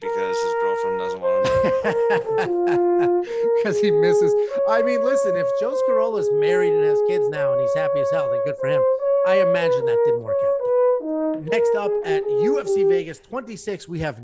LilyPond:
\new Staff \with { instrumentName = "horn" } { \time 4/4 \tempo 4 = 147 ais'2. c''4~ | c''8 ais'4 a'8 f'2 | ais'4 gis'2 cis''4~ | cis''2 c''4 gis'4~ |
gis'2 cis''2~ | cis''4 c''4 cis''4. b'8 | ais'4 cis''4 b'4 dis'4 | ais'4 gis'8 g'8 gis'4 g'4 | }